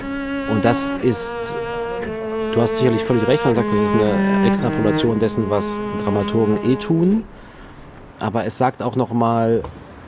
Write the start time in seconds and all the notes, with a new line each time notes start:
0.00 C#4
1.00 A#3
2.05 A3
3.06 A#3
3.55 G#3
4.07 G3
4.58 D#3
5.07 G#3